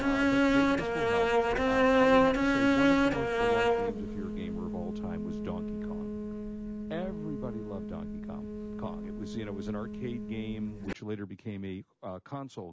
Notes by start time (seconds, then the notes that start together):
0.00 C#4
0.78 A#3
1.57 C4
2.34 C#4
3.12 A#3
3.89 G#3